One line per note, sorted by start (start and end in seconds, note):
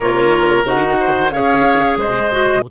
0.00 0.64 A#3
0.00 0.64 F4
0.00 0.98 A#4
0.00 0.64 C#5
0.64 1.31 D#4
0.64 1.30 F#4
0.64 1.30 F#5
1.00 1.32 C5
1.30 1.97 C#4
1.30 2.31 G#4
1.30 1.98 C#5
1.30 1.96 F5
1.97 2.62 G#3
1.97 2.62 C5
1.97 2.62 D#5
2.31 2.62 F#4